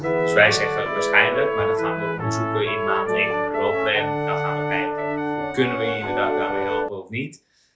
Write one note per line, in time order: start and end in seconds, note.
0.00 0.44 E3
0.00 0.46 B3
0.00 0.46 G#4
0.00 0.45 E5
0.45 0.89 F#3
0.45 0.85 F#4
0.45 0.89 A4
0.45 1.32 D5
0.85 1.32 G#3
0.85 2.16 E4
0.85 1.54 B4
1.32 1.77 A3
1.32 1.76 C#5
1.54 1.97 A4
1.77 2.21 E3
1.77 2.19 B4
1.97 2.19 G#4
2.19 2.63 A2
2.19 2.65 C#4
2.19 2.63 E4
2.19 2.63 A4
2.63 2.85 A3
2.63 3.06 E4
2.63 5.59 A4
2.63 3.06 C#5
2.85 3.07 G3
3.06 3.51 F#3
3.06 3.28 A3
3.06 3.49 D5
3.31 3.71 D4
3.52 3.94 A3
3.52 3.92 E5
3.71 3.93 C#4
3.92 4.70 D3
3.92 5.55 D4
3.92 4.90 F#5
4.70 5.35 D4
4.97 5.17 E5
5.17 6.89 F#5
5.38 5.58 C#4
5.55 5.79 B3
5.55 5.99 C#4
5.61 6.02 C#5
5.79 6.01 A#3
6.02 6.26 B3
6.02 6.89 D4
6.02 6.46 F#4
6.26 6.48 A3
6.46 6.68 G3
6.46 6.89 B4
6.68 6.89 A3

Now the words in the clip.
Dus wij zeggen waarschijnlijk, maar dat gaan we onderzoeken in maand 1. De growth plan, dan gaan we kijken, kunnen we je inderdaad daarmee helpen of niet?